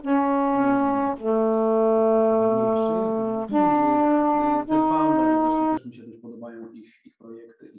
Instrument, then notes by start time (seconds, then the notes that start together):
saxophone
0.00 C#4
1.16 A3
3.48 D4
4.65 D#4